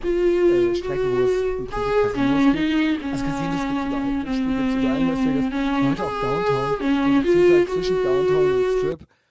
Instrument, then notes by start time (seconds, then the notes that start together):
viola
0.03 F4
0.82 F#4
1.71 G#4
2.14 C#4
2.54 D#4
3.01 C#4
4.25 C4
5.51 C#4
5.97 G#4
6.80 C#4
7.23 F4
7.67 F#4